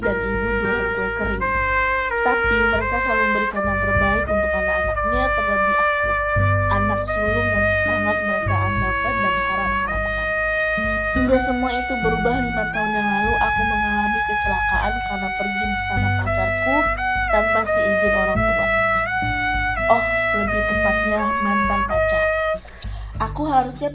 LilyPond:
\new Staff \with { instrumentName = "trumpet" } { \time 4/4 \tempo 4 = 85 ais'2 c''4 ais'4 | c''4 d''4 dis''4 d''4~ | d''2 dis''2 | cis''2 dis''2 |
fis''2 gis''2~ | gis''4 fis''2 e''4 | fis''8 e''8 dis''4 e''4 fis''4 | e''4 dis''4 cis''4 dis''4 | }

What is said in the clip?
dan ibu jualan kue kering. Tapi mereka selalu memberikan yang terbaik untuk anak-anaknya terlebih aku anak sulung yang sangat mereka andalkan dan harap-harapkan. Hingga semua itu berubah lima tahun yang lalu, aku mengalami kecelakaan karena pergi bersama pacarku tanpa seizin orang tua. Oh, lebih tepatnya mantan pacar. Aku harusnya